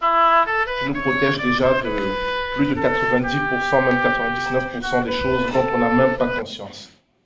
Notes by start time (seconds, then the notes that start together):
0.01 E4
0.45 A4
0.66 B4
0.93 C#5
1.37 D5
1.63 C5
1.83 B4
2.75 A4
3.22 G4
4.81 F#4
5.07 B4
5.52 A4
6.18 B4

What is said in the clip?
tu nous protèges déjà de plus de 90%, même 99% des choses dont on n'a même pas conscience.